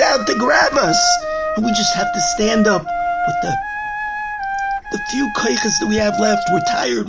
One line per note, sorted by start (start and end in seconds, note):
0.00 0.81 D#5
0.83 1.19 F5
1.19 1.59 D#5
1.61 2.40 F5
2.40 2.80 D#5
2.84 3.44 F5
3.44 3.60 G5
3.60 4.39 G#5
4.39 4.80 G5
4.83 6.04 G#5
6.06 6.83 F5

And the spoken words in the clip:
out to grab us. And we just have to stand up with the, the few kaiches that we have left, we're tired,